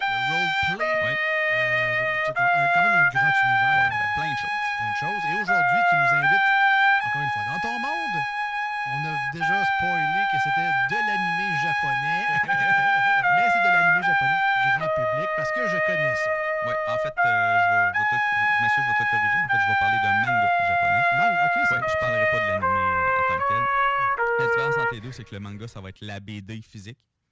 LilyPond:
\new Staff \with { instrumentName = "trumpet" } { \time 4/4 \tempo 4 = 77 g''4 dis''2 f''4 | g''4 gis''2 f''4 | g''4 gis''2. | g''2 gis''2 |
g''4 f''4 g''4 dis''4~ | dis''2 f''4 gis''4~ | gis''4 g''4 f''2 | dis''4 c''4 cis''4 ais'4 | }